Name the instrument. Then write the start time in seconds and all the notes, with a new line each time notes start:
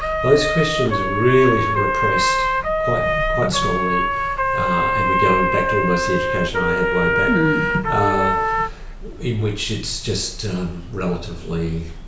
trumpet
0.00 D#5
0.89 C#5
1.75 C5
2.63 D#5
3.52 C#5
4.37 C5
6.53 A#4
7.84 A4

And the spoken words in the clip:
Those questions are really repressed quite quite strongly, uh, and we're going back to almost the education I had way back, Mm. uh, in which it's just um, relatively